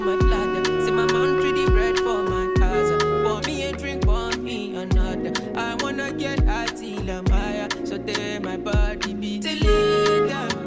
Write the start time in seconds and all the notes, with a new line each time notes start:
0.00 F#4
2.69 G#4
3.34 F#4
9.63 G#4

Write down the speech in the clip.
my blood. Say my man treat the bread for my house. Pour me a drink, pour me another. I wanna get high till I'm higher. So there my body be. Delete them,